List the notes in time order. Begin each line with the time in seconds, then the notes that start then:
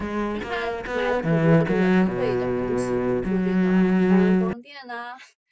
0.00 G#3
0.42 A#3
0.86 B3
1.23 E3
1.68 F#3
2.07 B2
3.24 F#3